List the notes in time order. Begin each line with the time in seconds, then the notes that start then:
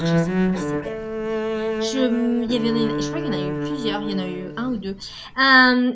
0.00 E3
0.26 F#3
0.59 D3
0.83 A3
2.48 D3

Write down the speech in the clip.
je sais plus qui c'était. Je, il y avait, je crois qu'il y en a eu plusieurs, il y en a eu un ou deux. Un,